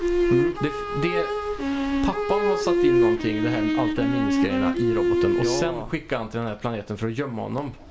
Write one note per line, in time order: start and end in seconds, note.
0.00 0.53 F4
0.55 1.58 G#4
1.58 2.11 C#4
2.12 2.65 G#4
2.65 3.17 F4
3.18 3.95 D#4
3.95 4.48 C#4
4.48 4.74 C4
4.74 5.79 F4